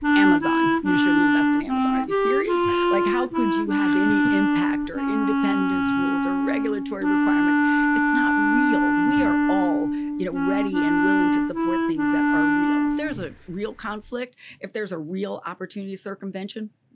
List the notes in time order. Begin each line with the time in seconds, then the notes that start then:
0.01 D4
0.40 E4
0.82 D4
1.64 C4
2.07 G4
2.45 F4
3.30 E4
3.66 D4
4.94 C#4
6.98 D4
10.29 C#4
10.70 D4
11.51 E4
11.93 D4